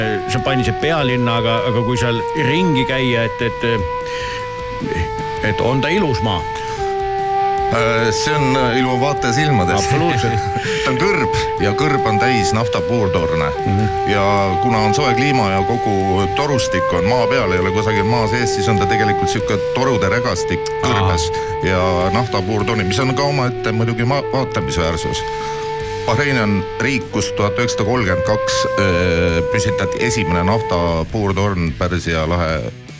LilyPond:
\new Staff \with { instrumentName = "flute" } { \time 4/4 \tempo 4 = 62 fis'4 b'4 ais'4 b'4~ | b'4 a'2 g'4 | a'4 g'2 a'4 | g'4 b'4 g'2~ |
g'4 c''8 b'8 a'4 g'4 | b'4 a'4. g'8 fis'4~ | fis'4 a'2. | b'4 c''4 b'4 a'4 | }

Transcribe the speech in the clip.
sa mainisid pealinna, aga, aga kui seal ringi käia, et, et, et on ta ilus maa see on äh, ilma vaate silmades. Absoluutselt. ta on kõrb ja kõrb on täis naftapuurtorne mm. Mhm. -hmm. ja kuna on soe kliima ja kogu torustik on maa peal, ei ole kusagil maa sees, siis on ta tegelikult sihuke torude rägastik kõrbes ja naftapuurtornid, mis on ka omaette muidugi vaatamisväärsus. Bahrein on riik, kus tuhat üheksasada kolmkümmend kaks püstitati esimene naftapuurtorn Pärsia lahe